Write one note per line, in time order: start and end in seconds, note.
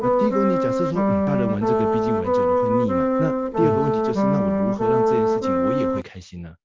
0.00 0.30 B3
0.30 0.93 C4
0.94 1.58 G3
1.60 2.23 A3
2.23 2.87 B3
2.87 3.50 C4
3.53 4.14 A3
4.14 4.78 G3
4.78 5.40 A3
5.40 6.02 C4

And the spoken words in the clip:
那第一个问题，假设说，嗯，大人玩这个，毕竟玩久了会腻嘛。那第二个问题就是，那我如何让这件事情我也会开心呢？